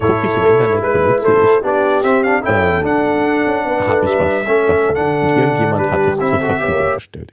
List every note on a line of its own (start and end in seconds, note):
0.00 0.38 A2
0.00 1.62 E4
0.00 0.81 A4
0.00 0.81 C#5
0.41 0.81 A3
0.81 1.20 G#3
0.81 1.22 B4
1.20 1.61 A3
1.20 1.61 A4
1.20 1.64 C5
1.61 2.02 B3
1.61 2.03 D4
1.61 2.42 G4
1.61 2.03 D5
2.02 2.43 C4
2.02 2.24 C4
2.02 2.23 E5
2.23 2.42 D4
2.23 2.43 F5
2.42 2.83 C#4
2.42 2.82 E4
2.42 3.65 A4
2.42 2.85 G5
2.82 4.44 D4
2.82 3.44 D4
2.82 4.05 F#5
3.46 3.65 C#4
3.65 3.85 B3
3.65 4.47 B4
3.86 4.05 A3
4.05 4.46 G3
4.05 4.95 E5
4.46 4.97 A3
4.46 4.94 C#4
4.46 5.79 A4
4.94 5.76 D3
4.94 6.16 D4
4.94 5.76 F#5
5.76 6.17 G3
5.76 6.39 G4
5.76 6.18 B4
6.19 6.60 C4
6.19 6.41 E4
6.19 6.99 E5
6.39 6.59 F#4
6.39 6.59 A4
6.59 6.70 B3
6.59 6.99 G4
6.59 6.99 C#5
6.70 6.99 A#3